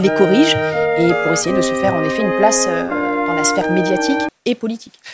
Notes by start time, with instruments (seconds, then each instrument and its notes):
0.00 tuba D#3, trombone A#4, horn D#5, trumpet G5
0.71 tuba A#3, trumpet F5
1.08 trombone G#4, horn D5
1.43 tuba C4, trombone G4, horn C5, trumpet D#5
2.17 trombone G#4
2.88 tuba D4, trombone F4, horn A#4, trumpet F5
3.59 trombone D#4, tuba D#4, trumpet G5
3.95 trombone D4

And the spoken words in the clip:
les corrige et pour essayer de se faire en effet une place dans la sphère médiatique et politique.